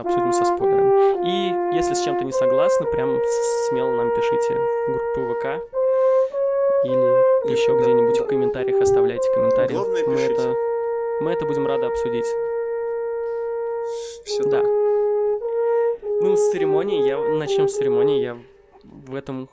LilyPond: \new Staff \with { instrumentName = "horn" } { \time 4/4 \tempo 4 = 105 f'4 g'4 f'2 | c''4 ais'2.~ | ais'2 c''4 cis''4 | c''4 ais'4. gis'8 g'4 |
c''4 ais'2.~ | ais'1~ | ais'4 gis'2 ais'4 | gis'4 g'8 gis'8 ais'8 g'8 gis'4 | }